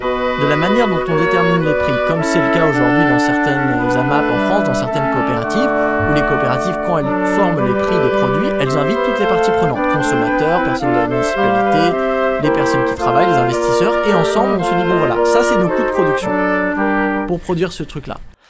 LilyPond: <<
  \new Staff \with { instrumentName = "flute" } { \time 4/4 \tempo 4 = 111 dis''2 cis''4 d''4 | e''4 fis''2. | e''4. d''2~ d''8~ | d''1 |
e''4 f''4 g''2 | f''8 e''8 f''4 e''4 c''4 | f''4 d''4. dis''8 f''8 dis''8 | d''4 c''4 d''4 ais'4 | }
  \new Staff \with { instrumentName = "oboe" } { \time 4/4 b'2 cis''4 b'4 | a'2. b'4~ | b'4 a'4 fis'2~ | fis'4 a'4 b'2 |
c''2 d''8 c''8 b'4 | a'8 c''4 b'8 c''4 g'4 | c''4 ais'2 c''4 | ais'4 a'8 g'8 a'4 g'4 | }
  \new Staff \with { instrumentName = "clarinet" } { \time 4/4 fis'1 | e'4 d'2.~ | d'4 cis'4 a2~ | a4 d'4 g'2~ |
g'4 a'4 d'4. e'8 | f'8 a'8 g'2 e'4 | f'2 g'4 f'4~ | f'4 fis'8 g'8 d'2 | }
  \new Staff \with { instrumentName = "bassoon" } { \time 4/4 b,4 b4 ais4 b4 | cis'4 d'4. cis'8 b8 a8 | g4 a4 d2~ | d4 fis4 g8 a8 g4 |
c'8 b8 a4 b8 a8 b8 c'8 | d'4 g4 c'4 ais4 | a4 ais4 a8 g8 a4 | ais4 dis'4 fis4 g4 | }
>>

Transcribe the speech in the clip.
de la manière dont on détermine les prix, comme c'est le cas aujourd'hui dans certaines euh, AMAP en France, dans certaines coopératives, où les coopératives, quand elles forment les prix des produits, elles invitent toutes les parties prenantes, consommateurs, personnes de la municipalité, les personnes qui travaillent, les investisseurs, et ensemble, on se dit, bon voilà, ça c'est nos coûts de production pour produire ce truc-là.